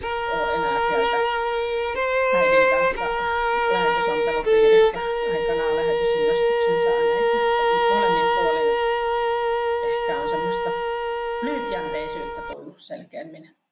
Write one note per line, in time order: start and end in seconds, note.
0.01 1.94 A#4
1.94 2.93 C5
2.96 4.44 A#4
4.44 4.93 A4
4.94 12.53 A#4